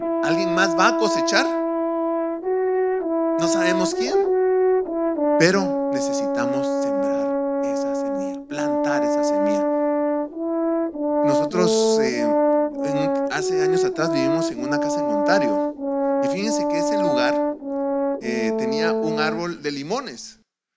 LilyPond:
\new Staff \with { instrumentName = "horn" } { \time 4/4 \tempo 4 = 99 e'1 | fis'4 e'4. fis'16 g'16 fis'4 | e'8 d'8 cis'2.~ | cis'2 d'2~ |
d'4 e'4 d'4 a4 | d'4 cis'4 fis'4 e'4 | d'2 cis'4 d'4~ | d'4 cis'4 a2 | }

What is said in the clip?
alguien más va a cosechar. No sabemos quién, pero necesitamos sembrar esa semilla, plantar esa semilla. Nosotros eh, hace años atrás vivimos en una casa en Ontario y fíjense que ese lugar eh, tenía un árbol de limones.